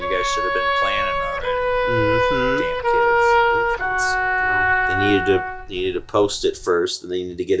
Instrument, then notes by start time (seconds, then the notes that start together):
oboe
0.00 C#5
1.43 B4
2.83 A#4
3.79 F#4